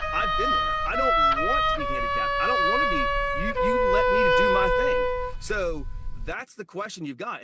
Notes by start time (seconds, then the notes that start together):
0.00 D#5
0.93 E5
1.35 D#5
1.78 C#5
3.55 B4